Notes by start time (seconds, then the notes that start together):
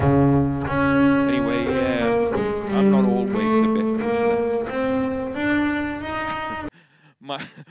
0.00 C#3
0.67 C#4
1.68 C4
1.99 A#3
2.36 G#3
2.68 G3
3.34 A3
4.01 A#3
4.69 C4
5.34 D4
6.01 D#4